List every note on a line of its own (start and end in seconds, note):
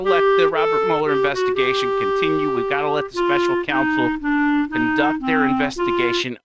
0.03 0.52 G4
0.52 1.05 A4
1.05 1.31 G4
1.32 1.54 F#4
1.54 3.10 G4
3.13 3.65 F4
3.66 4.19 D#4
4.20 4.68 D4
4.68 5.18 D#4
5.18 5.70 C4
5.75 6.23 F4